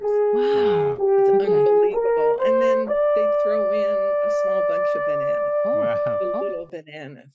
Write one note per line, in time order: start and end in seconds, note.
0.00 0.95 G#4
0.98 1.43 G4
1.43 1.91 G#4
1.93 2.38 A#4
2.38 2.86 C5
2.87 6.68 D5